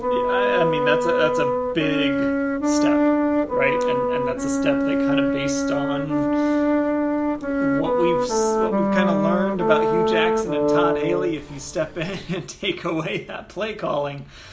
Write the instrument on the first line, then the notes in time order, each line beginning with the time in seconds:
bassoon
0.00 B3
1.78 C#4
2.60 D4
3.48 B3
4.34 C#4
6.07 D4
7.41 C#4
7.83 B3
8.28 A3
8.70 G3
9.57 A3
10.45 D3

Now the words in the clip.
Yeah, I mean, that's a, that's a big step, right? And and that's a step that kind of based on what we've what we've kind of learned about Hue Jackson and Todd Haley, if you step in and take away that play calling,